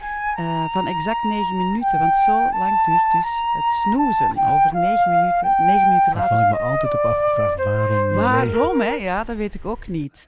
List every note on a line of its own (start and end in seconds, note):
0.00 0.35 G#5
0.35 1.79 A#5
1.79 2.51 G5
2.51 3.23 A5
3.23 3.95 A#5
3.97 4.33 A5
4.36 4.72 G5
4.73 5.42 F5
5.42 6.14 G5
6.17 6.53 F5
6.53 6.84 D#5
6.84 7.57 D5
7.57 8.29 C5
8.30 9.03 A#4